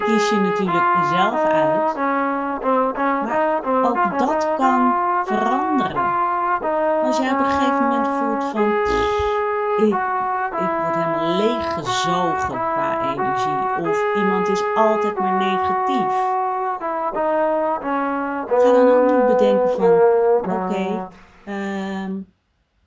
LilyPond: \new Staff \with { instrumentName = "trombone" } { \time 4/4 \tempo 4 = 91 gis'4 f'4 dis'4 cis'4 | c'8 cis'8 dis'8 c'8 f'16 cis'16 dis'8 f'4 | fis'4 f'4 dis'4 cis'4~ | cis'4 gis'2 fis'4 |
e'2 fis'4 e'4 | fis'4 gis'2 fis'4~ | fis'4. e'8 dis'4 cis'4 | b2 ais4 fis4 | }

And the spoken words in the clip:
kies je natuurlijk zelf uit. Maar ook dat kan veranderen. Als jij op een gegeven moment voelt van ik, ik word helemaal leeggezogen qua energie. Of iemand is altijd maar negatief. Ga dan ook niet bedenken van oké, ehm,